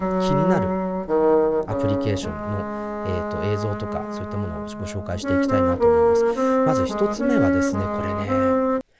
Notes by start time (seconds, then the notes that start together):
0.00 F#3
1.07 D#3
1.68 C#3
2.22 G#3
5.22 C#4
5.47 C4
5.79 A#3
6.34 C4
6.88 G#3
7.18 C#4
7.72 G#3
8.26 C4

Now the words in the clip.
気になるアプリケーションの、えーと、映像とかそういったものをご紹介していきたいなと思います。まず一つ目はですね、これね、